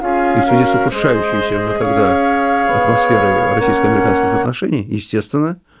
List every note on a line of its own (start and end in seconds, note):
0.00 0.90 C#4
0.00 0.44 F4
0.00 0.47 G#4
0.00 0.90 F5
0.44 0.89 F#4
0.44 0.90 A#4
0.90 1.79 G#3
0.90 3.58 G#4
0.90 1.79 C5
0.90 1.80 D#5
1.79 2.66 C#4
1.79 4.46 C#5
1.79 3.60 F5
2.66 3.56 B3
3.58 4.46 A#3
3.58 4.46 C#4
3.58 4.46 F#5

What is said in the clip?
И в связи с ухудшающейся уже тогда атмосферой российско-американских отношений, естественно,